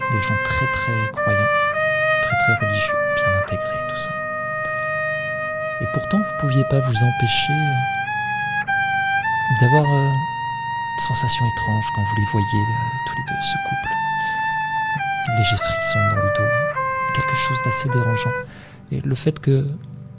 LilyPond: \new Staff \with { instrumentName = "trumpet" } { \time 4/4 \tempo 4 = 104 c''2 d''4 dis''4 | f''8 dis''8 d''4 dis''2~ | dis''1 | g''2 gis''4 g''4 |
a''4 ais''2.~ | ais''2. g''4 | a''2 g''8 f''8 e''4 | d''4 c''2 b'4 | }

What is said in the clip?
Des gens très très croyants, très très religieux, bien intégrés, tout ça. Et pourtant, vous pouviez pas vous empêcher euh, d'avoir euh, sensation étrange quand vous les voyez euh, tous les deux, ce couple. Léger frisson dans le dos, quelque chose d'assez dérangeant. Et le fait que